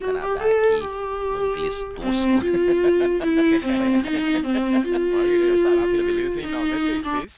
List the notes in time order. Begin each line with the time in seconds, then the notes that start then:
0.01 F#4
0.21 G4
0.40 A4
0.80 G4
2.02 C4
2.41 F4
3.23 E4
3.62 C4
4.04 D#4
4.43 C4
4.83 F4
6.42 D#4
7.04 D4